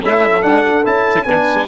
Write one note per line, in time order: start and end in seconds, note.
0.00 0.42 C#4
0.00 0.41 E4
0.00 1.24 A4
0.00 0.42 E5
0.41 0.83 D4
0.41 0.85 D4
0.41 0.83 F#5
0.84 1.25 C#4
0.84 1.26 E4
0.84 1.23 A5
1.23 1.65 B3
1.23 1.65 D4
1.23 1.65 B4
1.23 1.65 G#5